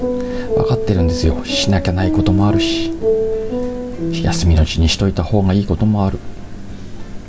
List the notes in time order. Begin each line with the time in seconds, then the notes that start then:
0.00 B3
0.47 A3
0.95 B3
1.49 C#4
1.98 D#4
2.48 E4
3.01 A3
3.49 B3
3.97 E3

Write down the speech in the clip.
分かってるんですよ。しなきゃないこともあるし休みのうちにしといた方がいいこともある。